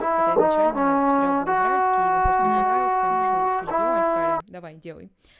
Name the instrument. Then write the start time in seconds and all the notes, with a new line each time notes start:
trombone
0.00 E4
0.39 D#4
0.74 C#4
1.46 F#4
3.70 E4